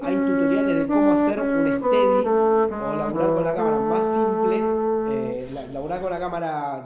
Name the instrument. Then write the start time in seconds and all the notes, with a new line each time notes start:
bassoon
0.00 C#4
0.88 D4
1.36 C#4
1.81 B3
2.23 A3
2.69 G#3
3.13 E3
3.56 A3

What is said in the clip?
hay tutoriales de cómo hacer un steady o laburar con la cámara más simple, eh, laburar con la cámara